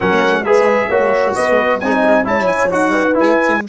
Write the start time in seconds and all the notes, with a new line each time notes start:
0.00 F#3 C#4 A#4 F#5
0.43 G#3 G#4 B4 E5
0.88 A#3 F#4 C#5
1.34 B3 B4 D#5
1.80 C4 D#4 D#5 G#5
2.24 C#4 E4 C#5 A5
2.46 G#5
2.70 D#4 F#4 F#5
2.91 B4
3.14 E4 G#5